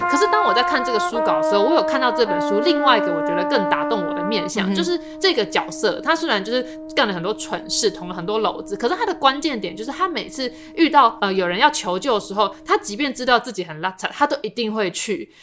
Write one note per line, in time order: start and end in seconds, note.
0.00 1.13 F4
1.13 2.25 D#4
2.25 4.51 D4
4.51 13.29 D#4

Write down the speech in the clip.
可是当我在看这个书稿的时候，我有看到这本书另外一个我觉得更打动我的面向，嗯、就是这个角色，他虽然就是干了很多蠢事，捅了很多篓子，可是他的关键点就是他每次遇到呃有人要求救的时候，他即便知道自己很邋遢，他都一定会去。